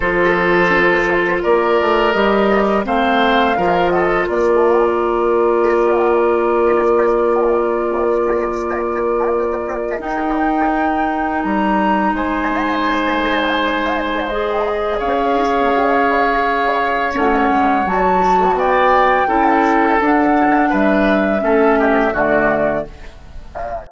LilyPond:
<<
  \new Staff \with { instrumentName = "flute" } { \time 4/4 \tempo 4 = 84 c''2 d''4 dis''4 | f''4. dis''8 d''2~ | d''1~ | d''2 g''2 |
ais''4 gis''2. | dis''4 f''2. | fis''4 a''4 g''2 | fis''4 e''2 d''4 | }
  \new Staff \with { instrumentName = "oboe" } { \time 4/4 a'2 ais'2 | c''4 ais'8 a'8 ais'2~ | ais'1~ | ais'1~ |
ais'4 c''2.~ | c''4 cis''2.~ | cis''2 d''4 a'4~ | a'4 b'4 a'8 g'8 fis'4 | }
  \new Staff \with { instrumentName = "clarinet" } { \time 4/4 f'2. g'4 | c'4 f'2.~ | f'1~ | f'2 dis'2~ |
dis'1 | gis'1 | cis'4 fis'2 e'4 | d'2 cis'4 a4 | }
  \new Staff \with { instrumentName = "bassoon" } { \time 4/4 f2 ais8 a8 g4 | a4 f4 ais2~ | ais1~ | ais2 dis'2 |
g4 gis2.~ | gis4 cis'2. | a8 gis8 fis4 b4 cis'4 | d'4 g4 a4 d4 | }
>>